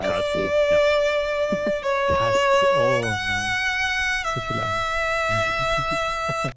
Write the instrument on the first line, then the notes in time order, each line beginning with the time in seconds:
violin
0.02 D5
1.82 C#5
3.02 F#5
4.23 E5